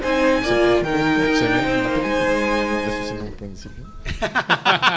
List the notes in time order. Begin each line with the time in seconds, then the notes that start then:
0.00 C4 D#4 C5 G#5
0.42 A#3 F4 D5
0.82 D#3 D#4 A#4 G5
1.26 D#4
1.42 D4
1.62 C4 C5
1.85 A#3
2.01 G#3 G#5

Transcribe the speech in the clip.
O sea, el presupuesto se ve en la película. Eso sí no me pueden decir, ¿no?